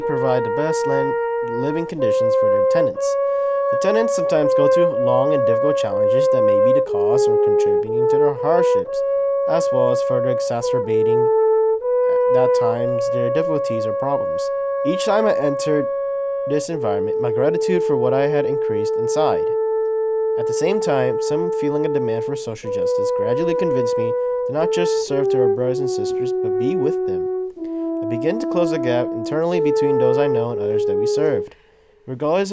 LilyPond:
\new Staff \with { instrumentName = "horn" } { \time 4/4 \tempo 4 = 61 ais'2 c''4 cis''4~ | cis''8 c''8 cis''4 c''4 gis'4 | a'8 b'8 cis''4.~ cis''16 b'16 a'4 | b'4 cis''2.~ |
cis''4 a'2.~ | a'2. b'4~ | b'4 a'8 g'8 fis'2 | e'2 a'4 gis'4 | }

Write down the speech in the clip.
provide the best land living conditions for their tenants. The tenants sometimes go through long and difficult challenges that may be the cause or contributing to their hardships, as well as further exacerbating uh, at times their difficulties or problems. Each time I entered this environment, my gratitude for what I had increased inside. At the same time, some feeling of demand for social justice gradually convinced me to not just serve to our brothers and sisters, but be with them. I began to close the gap internally between those I know and others that we served. Regardless